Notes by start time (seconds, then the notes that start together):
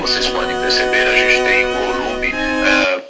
0.00 B3 F#4 D#5 F#5
2.31 C4 D#4 G#5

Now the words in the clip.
vocês podem perceber, a gente tem um volume ah,